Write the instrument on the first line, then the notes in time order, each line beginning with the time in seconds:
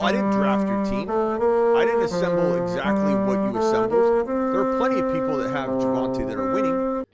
bassoon
0.00 G3
1.07 A3
1.38 A#3
2.10 F3
2.83 G3
3.53 A3
3.89 A#3
4.25 C4
5.63 C3
6.34 C4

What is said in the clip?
I didn't draft your team. I didn't assemble exactly what you assembled. There are plenty of people that have Javonte that are winning.